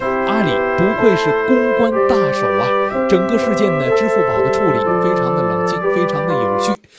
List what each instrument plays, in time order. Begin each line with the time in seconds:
0.00 tuba C4, trombone E4, horn G4, trumpet C5
0.46 tuba B3
0.96 tuba A3, horn A4
1.47 horn C5
1.91 tuba G3, trombone G4, trumpet D5
2.41 horn B4
2.89 tuba C4, horn C5, trumpet E5
3.39 tuba B3
3.84 tuba A3
3.90 trombone A4
4.35 tuba G3
4.84 tuba F3, trumpet D5
5.80 tuba G3, trombone G4, horn B4
6.28 trombone F4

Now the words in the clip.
阿里不愧是公关大手啊！整个事件呢，支付宝的处理非常的冷静，非常的有序。